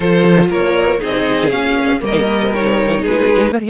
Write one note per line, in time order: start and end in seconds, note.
0.00 0.50 F3
0.00 0.99 F4
0.00 0.48 A4
0.00 0.50 C5
0.50 1.00 A#3
0.50 1.00 A#4
0.50 1.02 C#5
0.99 1.50 C4
0.99 1.49 D#4
0.99 2.01 G#4
0.99 1.50 D#5
1.50 2.00 C#4
1.50 2.00 F5
2.00 3.02 G3
2.00 2.51 A#3
2.00 3.01 A#4
2.00 2.53 D#5
2.53 3.52 D#4
2.53 3.04 C#5
3.01 3.52 G#3
3.01 3.51 G#4
3.01 3.52 B4